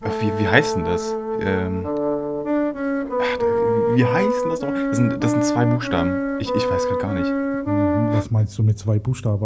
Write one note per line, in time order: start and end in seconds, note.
0.01 1.82 A3
1.82 2.44 D3
2.44 2.73 D4
2.73 3.04 C#4
3.09 3.38 B3
3.38 3.98 A#3
3.98 4.58 B3
4.58 5.18 C#4
5.18 5.79 D4
5.81 6.43 C#4
6.45 7.04 B3
7.04 7.64 C#4
7.64 8.24 D4